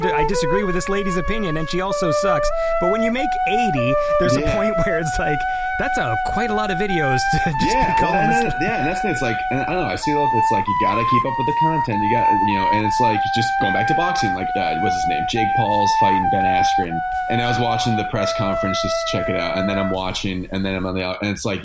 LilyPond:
\new Staff \with { instrumentName = "flute" } { \time 4/4 \tempo 4 = 96 a'8 b'8 cis''2 d''4 | e''4 fis''4 d''4 e''4 | fis''2. g''4 | a''4 g''8 fis''2~ fis''8 |
a''4 b''8 c'''8 ais''4 a''4 | ais''8 a''8 g''2 fis''4~ | fis''8 g''8 a''4 g''4 fis''4~ | fis''4 e''2. | }